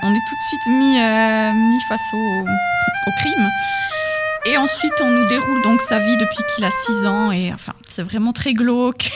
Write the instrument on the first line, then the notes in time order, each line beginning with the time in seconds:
trumpet
0.00 A5
2.45 F5
2.93 G5
3.90 D#5
4.40 D5
4.63 D#5
4.79 F5
4.90 D5
5.37 C5
5.86 D#5
6.36 D5
6.61 C5
6.85 A#4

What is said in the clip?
On est tout de suite mis, euh, mis face au, au crime. Et ensuite, on nous déroule donc sa vie depuis qu'il a 6 ans. Et enfin, c'est vraiment très glauque.